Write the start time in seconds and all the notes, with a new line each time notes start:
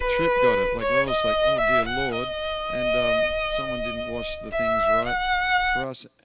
0.00 B4
0.80 C#5
1.07 D#5
1.57 E5
1.85 F#5
2.11 D#5
4.52 E5
5.05 F#5